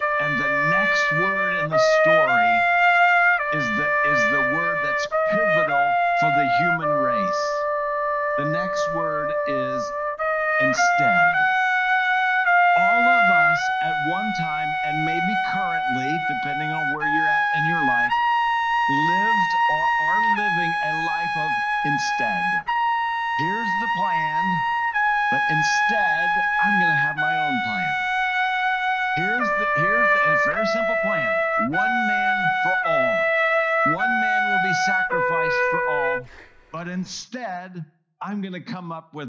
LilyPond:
\new Staff \with { instrumentName = "trumpet" } { \time 4/4 \tempo 4 = 53 d''4. dis''8 f''4 d''4~ | d''8 dis''8 f''4 d''2~ | d''4 dis''8 f''8 fis''4 f''4 | fis''2. gis''4 |
ais''2 gis''2 | ais''2 gis''2 | fis''2 d''4 e''4 | fis''4 e''4 fis''4 b'4 | }